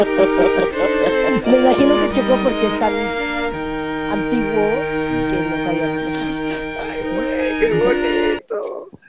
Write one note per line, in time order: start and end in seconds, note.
0.00 0.70 D#4
0.00 1.44 D#4
0.00 0.73 G4
0.00 0.71 A#4
0.71 1.07 D4
0.71 1.43 A4
0.71 1.41 C5
1.09 1.42 C4
1.42 1.75 A#3
1.42 2.11 F4
1.42 8.39 A#4
1.42 2.11 D5
1.75 2.10 G#3
2.11 2.46 G3
2.11 3.16 D#4
2.11 2.80 D#5
2.50 2.81 G#3
2.81 3.51 A#3
2.81 3.50 F5
3.17 3.52 D4
3.52 7.01 D#3
3.52 7.70 D#4
3.52 7.36 G5
7.02 7.70 D#4
7.38 7.70 G#5
7.70 8.39 D4
7.70 8.39 F4
7.70 8.39 A#5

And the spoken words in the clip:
Me imagino que chocó porque es tan antiguo que no sabía manejar. Ay, güey, qué bonito.